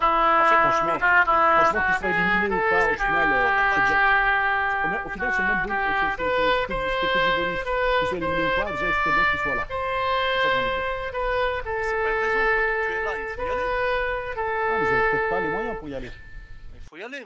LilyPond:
\new Staff \with { instrumentName = "oboe" } { \time 4/4 \tempo 4 = 121 e'2 f'8 e'4 fis'8 | gis'4 a'4 g'2~ | g'2~ g'8 fis'4 g'8~ | g'8 b'4 c''2 b'8~ |
b'8 c''4 d''2 c''8~ | c''2~ c''8 b'4 a'8~ | a'2. b'4~ | b'4 a'2. | }